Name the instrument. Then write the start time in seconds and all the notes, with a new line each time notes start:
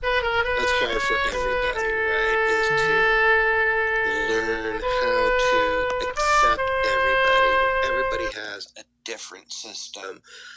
oboe
0.03 B4
0.22 A#4
0.44 B4
0.88 C#5
1.32 B4
1.74 A4
4.82 B4
6.15 D5
6.57 C5